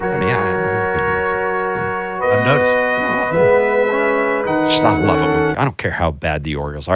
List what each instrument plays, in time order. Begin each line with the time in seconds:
0.00 tuba F#3, trombone F#4, horn A#4, trumpet C#5
2.19 tuba B3, horn B4, trumpet D#5
3.31 tuba G#3, trombone B3, trumpet E5
3.90 trombone C#4
4.44 tuba D#3, trombone D#4, trumpet F#5
4.99 trombone C#4, horn A4